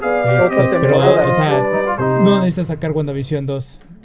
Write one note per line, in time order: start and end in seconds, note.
0.00 0.50 B3
0.00 0.25 G#4
0.00 0.51 D5
0.00 0.50 F5
0.27 0.98 G4
0.50 0.99 C4
0.50 1.47 C5
0.50 0.74 D#5
0.74 0.99 D5
0.98 1.46 F3
0.98 1.22 G#4
0.98 1.49 D#5
1.22 1.47 F4
1.46 1.95 G3
1.46 1.71 D4
1.46 1.97 B4
1.46 1.97 D5
1.71 1.83 D#4
1.86 1.98 F4
1.97 2.47 C3
1.97 2.49 D#4
1.97 2.46 G4
1.97 2.47 C5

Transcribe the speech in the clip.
Otra este, temporada. Pero, o sea, no necesitas sacar WandaVision 2.